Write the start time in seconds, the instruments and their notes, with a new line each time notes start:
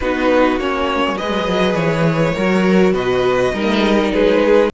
0.00 cello B3, viola D#4, violin F#4 B4
0.56 cello A#3, viola C#4, violin C#5
1.17 cello G#3, viola G#4, violin B4 D#5
1.48 cello F#3
1.74 cello E3, violin C#5
2.34 cello F#3, viola F#4, violin A#4
2.93 cello B2, violin B4 D#5
3.53 cello G3, viola D#4, violin A#4
4.12 cello G#3, violin G#4 B4